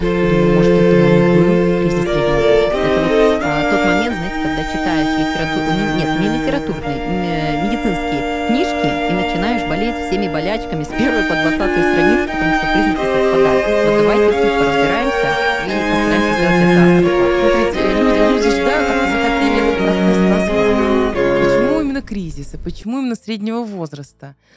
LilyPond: <<
  \new Staff \with { instrumentName = "violin" } { \time 4/4 \tempo 4 = 88 c''2. d''4 | dis''4 f''4 g''2~ | g''2 f''2~ | f''1 |
g''4 gis''4 g''4 dis''4~ | dis''4 f''4 g''4 gis''4~ | gis''4 cis''4 dis''4 f''4~ | f''4 dis''2 cis''4 | }
  \new Staff \with { instrumentName = "violin" } { \time 4/4 a'2. ais'8 a'8 | g'8 a'8 ais'2.~ | ais'1~ | ais'1~ |
ais'2. c''4~ | c''4 cis''2 c''4~ | c''4 ais'4 gis'2 | ais'2 gis'8 fis'8 f'4 | }
  \new Staff \with { instrumentName = "viola" } { \time 4/4 f'1 | dis'4 d'4 dis'2~ | dis'2 d'2~ | d'1 |
dis'4 f'4 dis'4 g'4 | gis'2 ais'4 dis'4 | f'2 dis'4 cis'4~ | cis'2 c'4 gis4 | }
  \new Staff \with { instrumentName = "cello" } { \time 4/4 f2. ais4 | c'4 ais4 dis'2 | dis2 ais2~ | ais1 |
dis'4 d'4 dis'4 c'4 | gis4 cis'4 ais4 gis4 | f4 ais4 c'4 cis'8 c'8 | ais8 gis8 fis4 gis4 cis4 | }
>>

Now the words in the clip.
и думаю, может, это он и был, кризис среднего возраста. Это вот а, тот момент, знаете, когда читаешь литературу, нет, не литературные, медицинские книжки, и начинаешь болеть всеми болячками с первой по 20 страницу, потому что признаки совпадают. Вот давайте тут поразбираемся и постараемся сделать это адекватно. Смотрите, э, люди, люди же, да, как-то захотели этот процесс назвать. Почему именно кризисы? Почему именно среднего возраста?